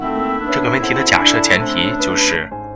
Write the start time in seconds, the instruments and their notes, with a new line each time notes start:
0.00 bassoon A3, clarinet C4, oboe E4, flute E5
0.39 bassoon B3, clarinet D4
0.78 bassoon C4, clarinet E4, flute A4
1.20 bassoon D4
1.57 bassoon C4, clarinet D4
1.96 bassoon B3, flute B4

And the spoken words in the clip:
这个问题的假设前提就是，